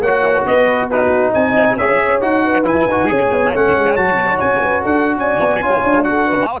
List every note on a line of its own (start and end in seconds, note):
0.00 0.44 A#3
0.00 0.91 F#4
0.00 0.45 C#5
0.00 0.45 F#5
0.44 1.32 B3
0.44 0.91 B4
0.44 0.90 D#5
0.90 1.78 D#4
0.90 1.30 F#4
0.90 1.33 B4
1.30 1.76 C4
1.30 1.74 D#5
1.30 1.77 G#5
1.76 2.20 C#4
1.76 2.21 G#4
1.76 2.44 C#5
1.76 2.21 E5
2.21 2.65 D#4
2.21 2.64 F#4
2.21 2.65 F#5
2.44 3.09 B4
2.64 2.86 E4
2.64 2.87 E4
2.64 3.54 G#5
2.87 3.09 D#4
2.87 3.08 F#4
3.08 3.31 C#4
3.08 3.52 G#4
3.08 4.61 C#5
3.31 3.53 B3
3.54 3.75 A3
3.54 3.96 C#4
3.54 3.95 F#5
3.75 3.97 G#3
3.95 4.40 F#3
3.95 5.60 F#4
3.95 4.39 A5
4.39 4.84 C#4
4.39 4.83 G#5
4.61 4.82 B4
4.82 5.16 D4
4.82 5.15 A4
4.82 5.18 F#5
5.16 5.38 C#4
5.16 5.61 D5
5.16 6.03 G#5
5.39 5.60 B3
5.60 5.82 C#4
5.60 6.04 F4
5.60 6.05 C#5
5.83 6.46 D4
6.03 6.46 F#4
6.03 6.26 A4
6.03 6.46 F#5
6.26 6.46 B4